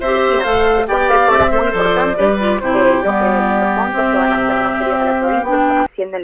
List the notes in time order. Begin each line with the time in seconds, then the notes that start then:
0.00 C4 G4 C5 E5
0.43 A3 A4 F5
0.87 B3 G4 D5 G5
1.09 F5
1.29 C4 E5
1.51 A4 C5
1.65 A4 A#4
1.73 F3 D5
2.15 G3 G4 B4
2.39 F4
2.60 C3 E4 G4 C5
3.01 G3 B3 D5
3.92 C4 E5
4.33 C3
4.81 C4
5.22 F5
5.42 B3 D4 G5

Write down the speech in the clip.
las vecinas. Entonces son tres horas muy importantes. Eh, eh, los montos que van a ser transferidos a la provincia ascienden